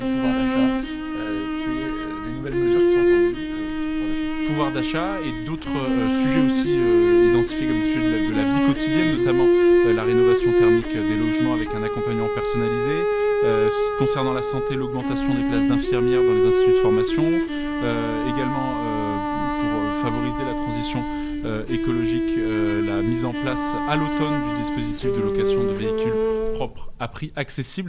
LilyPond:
\new Staff \with { instrumentName = "viola" } { \time 4/4 \tempo 4 = 72 c'4 dis'2 f'4 | dis'2~ dis'8. cis'16 c'4 | f'4 dis'4 cis'8 dis'8 f'4 | fis'8 f'8 dis'4 gis'2~ |
gis'2 cis'4 fis'4~ | fis'8 e'8 d'2.~ | d'2 e'2 | d'2 g4 a4 | }